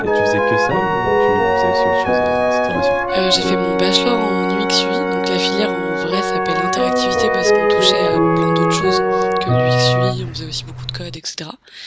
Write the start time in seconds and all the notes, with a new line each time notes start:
0.00 G#3 D#4 B4 G#5
0.37 F4
0.70 F#3 F#4 A#4 A#5
1.03 G#3 B4
1.37 A#3 C#5
2.04 B3 D#5 G#5
2.71 C#4 F4 C#5
3.07 F#5
3.36 F#3 C#4 A#4
6.10 F#4 C#5
6.76 B3 B4 D#5
7.14 A#3
7.42 G#3 G#4
7.77 F#3
8.12 E3 C#5
8.79 F#3 F#4 A#4
9.47 B2 B4 D#5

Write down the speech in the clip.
Et tu faisais que ça ou tu faisais aussi autre chose euh, dans cette formation? Euh, J'ai fait mon bachelor en UX. Donc, la filière en vrai s'appelle interactivité parce qu'on touchait à plein d'autres choses que l'UX. On faisait aussi beaucoup de code, etc.